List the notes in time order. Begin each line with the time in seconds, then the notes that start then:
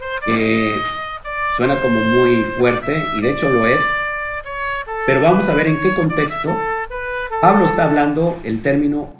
0.00 C5
0.21 D5
0.38 D#5
1.24 D5
1.61 C5
2.65 D5
2.81 E5
3.21 D5
4.44 C#5
4.86 A4
5.28 B4
5.65 C#5
6.09 D5
6.29 E5
6.46 A4
6.90 B4
7.30 A4